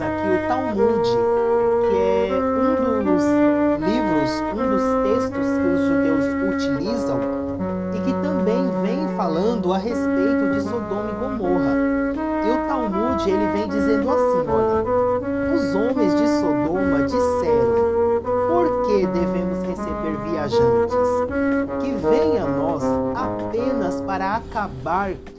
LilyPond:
\new Staff \with { instrumentName = "bassoon" } { \time 4/4 \tempo 4 = 79 dis'4 ais2 c'4 | d'4 dis'4 c'4 cis'4~ | cis'4 cis4 fis2~ | fis4 cis'4 gis4 cis'4 |
dis'4 e'8 dis'8 cis'8 b8 a8 b8 | cis'4 d'4 cis'8 b8 ais4 | b4 fis4 gis4 ais8 b8 | cis'8 cis8 dis8 cis8 c8 gis,8 cis4 | }